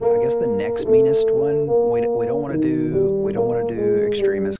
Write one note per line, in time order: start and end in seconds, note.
0.00 0.84 A#3
0.84 1.67 A3
1.67 2.49 A#3
2.49 2.91 D#3
2.92 3.34 G3
3.35 3.76 A#3
3.76 4.17 G#3
4.17 4.56 G3